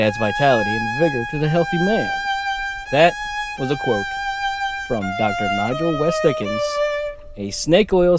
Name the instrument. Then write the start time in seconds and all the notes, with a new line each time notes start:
violin
0.00 G#5
1.43 G5
2.85 G#5
3.57 G5
5.01 F5
5.70 D#5
6.44 D5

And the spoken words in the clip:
adds vitality and vigor to the healthy man. That was a quote from Dr. Nigel West Dickens, a snake oil